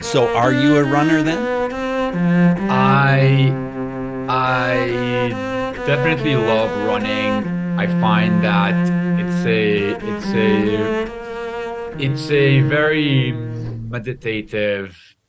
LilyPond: \new Staff \with { instrumentName = "cello" } { \time 4/4 \tempo 4 = 141 ais4 d'4 dis'4 b4 | c'4 f4 g4 c4~ | c2~ c8 c'4 b8~ | b8 c'4 b4 a4 b8~ |
b8 c'4 f2~ f8~ | f2. ais8 gis8 | g4 a4 ais2 | dis1 | }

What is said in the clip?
So, are you a runner then? I I definitely love running. I find that it's a it's a it's a very meditative